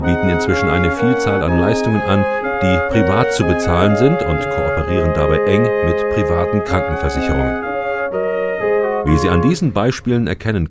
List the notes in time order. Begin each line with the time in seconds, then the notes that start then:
0.00 C4 D#4 G#4 F#5
0.47 C#4 F5
0.96 A#3 A#4 F#5
1.45 C4 D#4 G#4 G#5
1.91 G#3 G#4 C5
2.42 C#4 C#5 F5
2.88 C4 A#4 F#5
3.15 A#3
3.37 C4 G#4 D#5 G#5
3.63 F#5
3.87 C#4 F5
4.10 C#5
4.24 C5
4.36 C#3 C#5
4.85 G#3 C5 D#5
6.66 C#4 C#5 F5
6.90 F#5
7.13 C4 D#5
7.61 C#4 C#5 F5
8.10 F#3 A#4 D#5
8.59 G#3 G#4 C5
8.83 F#4
9.05 C#3 F4 G#4 C#5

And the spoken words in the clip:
bieten inzwischen eine Vielzahl an Leistungen an, die privat zu bezahlen sind und kooperieren dabei eng mit privaten Krankenversicherungen. Wie Sie an diesen Beispielen erkennen